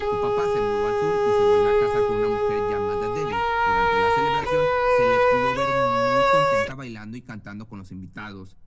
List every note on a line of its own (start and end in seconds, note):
0.00 3.31 G#4
3.31 4.42 A#4
4.45 5.56 B4
5.56 6.67 C#5